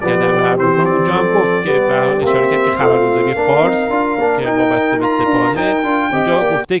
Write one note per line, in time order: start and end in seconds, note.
0.00 0.58 F3
0.00 0.55 B3
0.00 1.12 G4
0.00 0.56 D5
0.55 1.12 E3
0.55 1.65 C4
0.55 0.85 C5
0.85 2.24 D5
1.12 1.65 F3
1.12 1.65 A4
1.65 2.20 G3
1.65 2.20 B3
1.65 2.76 G4
2.21 2.77 A#3
2.21 3.35 C4
2.21 2.76 E5
2.76 3.35 A3
2.76 3.33 F4
2.76 4.43 F5
3.33 3.61 A#3
3.33 3.62 D4
3.33 6.11 A#4
3.61 3.88 C4
3.61 3.90 D#4
3.90 4.17 D4
3.90 4.17 F4
4.17 4.43 A#3
4.17 4.42 D4
4.42 4.98 D#4
4.42 5.25 D#4
4.42 5.00 G5
5.01 5.55 F4
5.01 5.56 A#5
5.25 5.53 D4
5.55 5.82 D#4
5.55 5.83 D#4
5.55 6.65 G5
5.83 6.10 D4
5.83 6.10 F4
6.10 6.38 C4
6.10 6.65 G4
6.10 6.36 D#5
6.36 6.65 A#3
6.36 6.64 D5